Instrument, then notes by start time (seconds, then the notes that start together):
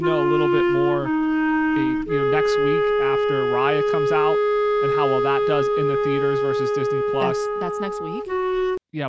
clarinet
0.00 F4
1.01 D#4
2.05 G#4
8.26 F#4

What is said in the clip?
know a little bit more eh, you know next week after Raya comes out and how well that does in the theaters versus Disney Plus. That's, that's next week. Yeah,